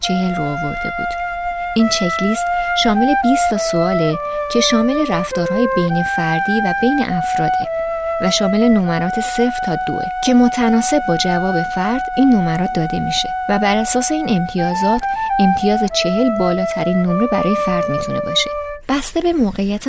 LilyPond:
\new Staff \with { instrumentName = "flute" } { \time 4/4 \tempo 4 = 102 f''2. e''4 | f''4 g''8 f''8 e''4 d''4~ | d''4 c''4 g''2 | fis''4 e''2 fis''4~ |
fis''1~ | fis''1~ | fis''8. g''16 a''8 g''16 a''16 g''8 fis''8 e''4~ | e''4 d''2. | }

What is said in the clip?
چهل رو آورده بود. این چکلیست شامل 20 تا سواله که شامل رفتارهای بین فردی و بین افراده و شامل نمرات صفر تا دوه که متناسب با جواب فرد این نمرات داده میشه و بر اساس این امتیازات امتیاز چهل بالاترین نمره برای فرد می‌تونه باشه بسته به موقعیت